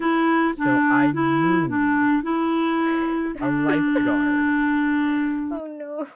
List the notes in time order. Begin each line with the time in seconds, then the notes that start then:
0.00 E4
0.57 D4
1.13 E4
1.68 D4
2.23 E4
3.38 D4